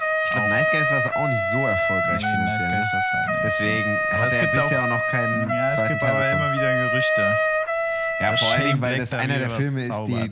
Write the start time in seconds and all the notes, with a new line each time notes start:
0.00 D#5
1.11 E5
2.22 F#5
3.27 D#5
5.48 E5
6.56 D#5
7.66 E5